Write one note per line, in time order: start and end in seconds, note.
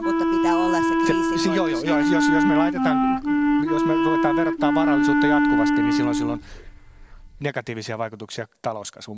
0.00 1.82 E4
1.83 2.73 D4
2.73 3.19 C4
3.23 3.64 D4
3.64 4.55 E4
4.57 6.39 D4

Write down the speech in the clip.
Mutta pitää olla se kriisin se, Joo, joo, joo jos, jos me laitetaan, jos me ruvetaan verottaa varallisuutta jatkuvasti, niin silloin, silloin negatiivisia vaikutuksia talouskasvuun.